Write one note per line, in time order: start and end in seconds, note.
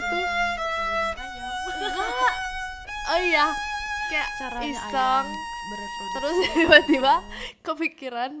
0.00 0.57 F5
0.57 1.15 E5
1.16 2.86 F#5
2.86 4.59 G#5
4.63 7.49 A#5